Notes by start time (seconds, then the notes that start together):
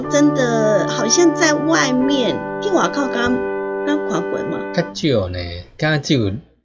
0.00 D3 D4 F#4 D5
1.99 G3 G4 B4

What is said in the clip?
真的好像在外面，听我靠刚刚看过嘛？较少呢，较少，